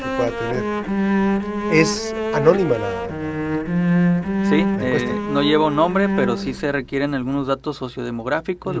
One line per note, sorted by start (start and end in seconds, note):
0.00 0.28 C4
0.28 0.54 A#3
0.54 0.82 G#3
0.86 1.40 G3
1.40 1.97 G#3
1.97 2.53 A3
2.56 3.09 A#3
3.09 3.65 D#3
3.66 4.22 F3
4.24 4.78 G3
4.78 5.89 G#3
5.89 6.45 G3